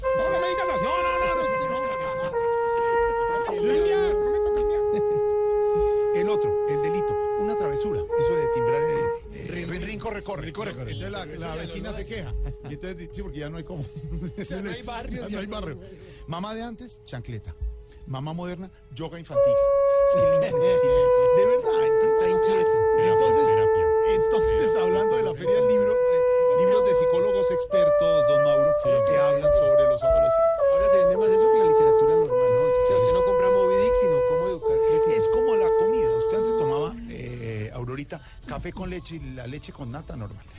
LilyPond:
\new Staff \with { instrumentName = "horn" } { \time 4/4 \tempo 4 = 52 c''2 ais'4 gis'4~ | gis'2. ais'4 | gis'1~ | gis'1~ |
gis'8. cis''4 b'4 a'4~ a'16~ | a'2 b'2 | d''4 cis''8 d''8 e''8 cis''8 a'4 | b'2 a'2 | }